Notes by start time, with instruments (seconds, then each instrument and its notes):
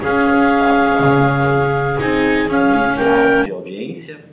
0.00 viola C#4, double bass C#4, clarinet G#4 F5
0.99 double bass C#3
1.98 double bass C4, viola D#4, clarinet G#5
2.47 double bass C#4, viola C#4, clarinet F5
2.96 double bass A#3, clarinet A#4 G5